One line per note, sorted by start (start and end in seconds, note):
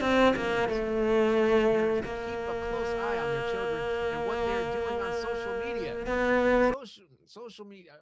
0.00 0.34 C4
0.36 0.68 A#3
0.68 2.03 A3
2.03 6.06 A#3
6.06 6.73 B3